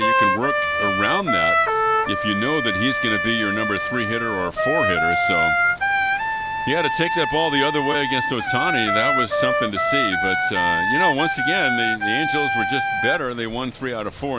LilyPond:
\new Staff \with { instrumentName = "trumpet" } { \time 4/4 \tempo 4 = 145 c''4 d''2 e''4 | a'4 d''2.~ | d''2. dis''4 | f''2 g''4 a''4~ |
a''1~ | a''16 gis''16 fis''4 e''4 d''4 e''8~ | e''8 fis''4 a''4. g''8 fis''8~ | fis''4 g''2. | }